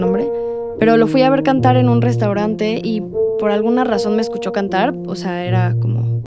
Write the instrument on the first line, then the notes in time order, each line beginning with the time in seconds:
tuba
0.00 A#3
0.77 D#3
1.57 A#2
2.33 F3
3.12 A3
3.91 A#3
4.68 F3
5.46 A#2